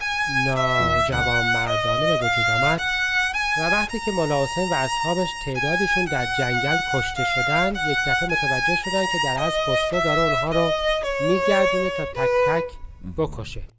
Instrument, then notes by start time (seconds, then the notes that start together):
violin
0.00 G#5
0.56 E5
1.11 F#5
1.66 D#5
2.21 F5
2.78 F#5
3.33 G#5
3.89 A#5
5.54 G#5
6.06 F#5
7.15 F5
7.74 F#5
8.29 G#5
8.83 A#5
9.37 D#5
9.93 E5
10.51 D#5
11.03 C#5
12.15 B4